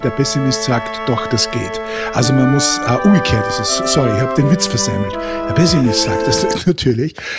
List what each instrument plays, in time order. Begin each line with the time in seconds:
0.00 bassoon A3, viola A4, flute C#5, clarinet E5
2.18 bassoon D4, flute D5, clarinet F#5
2.91 bassoon B3, viola G4, clarinet G5
3.66 bassoon C4, clarinet E5
4.04 flute C5
4.37 bassoon G3, flute B4, clarinet D5
5.10 bassoon G#3, viola E4, clarinet E5
5.83 bassoon A3, flute A4, clarinet C5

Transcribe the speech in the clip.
Der Pessimist sagt, doch, das geht. Also man muss, äh, umgekehrt ist es, sorry, ich habe den Witz versemmelt. Der Pessimist sagt das natürlich